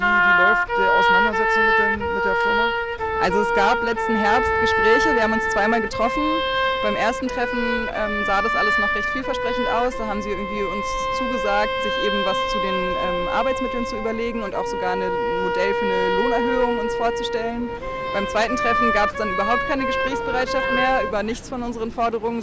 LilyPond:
\new Staff \with { instrumentName = "oboe" } { \time 4/4 \tempo 4 = 91 f'4 ais'4 a'4 ais'4~ | ais'8 a'8 ais'4 a'2~ | a'4 c''2 b'4 | d''2 b'4 c''4~ |
c''1~ | c''2 ais'2~ | ais'2. c''4 | d''4 cis''4 c''8 ais'8 c''4 | }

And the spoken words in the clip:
Wie, wie läuft die Auseinandersetzung mit, den, mit der Firma? Also es gab letzten Herbst Gespräche, wir haben uns zweimal getroffen. Beim ersten Treffen ähm, sah das alles noch recht vielversprechend aus. Da haben sie irgendwie uns zugesagt, sich eben was zu den ähm, Arbeitsmitteln zu überlegen und auch sogar eine, ein Modell für eine Lohnerhöhung uns vorzustellen. Beim zweiten Treffen gab es dann überhaupt keine Gesprächsbereitschaft mehr über nichts von unseren Forderungen,